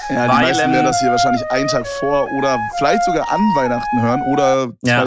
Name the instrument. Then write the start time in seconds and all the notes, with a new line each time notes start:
flute
0.00 G#5
0.46 F#5
0.92 F5
1.37 D#5
1.83 C#5
2.25 G#5
2.71 F5
3.20 A#5
3.65 G#5
4.09 F#5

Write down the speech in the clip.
Ja, die weil, meisten ähm, werden das hier wahrscheinlich einen Tag vor oder vielleicht sogar an Weihnachten hören oder zwei Ja.